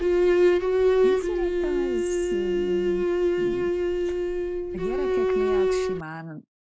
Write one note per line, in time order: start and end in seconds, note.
0.00 0.60 F4
0.60 1.20 F#4
1.22 4.78 F4
4.78 5.98 F#4